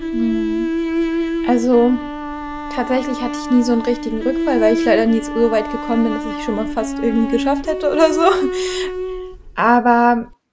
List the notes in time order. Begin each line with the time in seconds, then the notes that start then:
0.00 E4
1.72 D4
4.21 E4
5.07 D4
6.78 C#4
7.64 F#4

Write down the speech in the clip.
Hm. Also tatsächlich hatte ich nie so einen richtigen Rückfall, weil ich leider nie so weit gekommen bin, dass ich schon mal fast irgendwie geschafft hätte oder so. Aber